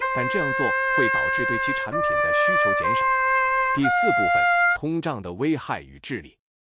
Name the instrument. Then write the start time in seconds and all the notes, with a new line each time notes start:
trumpet
0.00 C5
1.91 D5
2.83 C5
3.83 F5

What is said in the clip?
但这样做会导致对其产品的需求减少。第四部分，通胀的危害与治理。